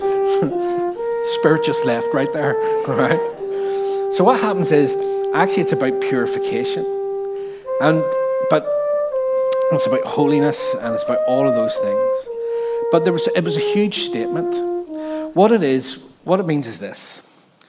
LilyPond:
\new Staff \with { instrumentName = "horn" } { \time 4/4 \tempo 4 = 125 g'4 f'4 ais'2~ | ais'4 a'4 ais'4 g'4~ | g'1~ | g'1 |
c''2 d''4 c''4~ | c''4 ais'4 c''8 d''8 dis''4~ | dis''8 c''4 ais'2~ ais'8 | gis'4 f'2 dis'4 | }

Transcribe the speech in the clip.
Spirit just left right there. Right. So what happens is actually it's about purification. And but it's about holiness and it's about all of those things. But there was it was a huge statement. What it is, what it means is this.